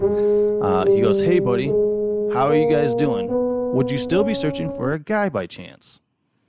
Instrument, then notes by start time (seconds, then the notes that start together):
tuba
0.00 G#3
0.82 G3
1.66 G#3
2.47 A#3
3.28 B3
4.10 C#4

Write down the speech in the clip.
Uh, he goes, "Hey, buddy, how are you guys doing? Would you still be searching for a guy by chance?"